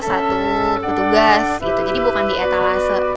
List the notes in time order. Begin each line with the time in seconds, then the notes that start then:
0.00 C#4 A4 E5 A5
0.80 D4 D5 F#5
1.59 E4 G4 B4 E5
2.38 B3 F#4 D5